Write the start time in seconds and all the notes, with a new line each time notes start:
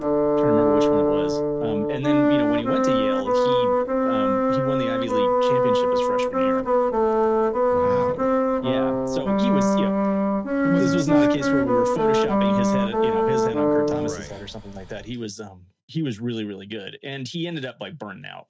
0.00 D3
2.01 D4
2.64 C4
3.24 B3
3.86 C4
5.07 B3
6.32 C4
6.64 B3
6.91 A3
7.52 B3
8.17 C4
8.61 C3
9.24 G3
10.44 C#4
11.06 D4
11.39 C#4
11.65 B3
11.96 A3
12.28 G3
12.90 A3
13.52 D3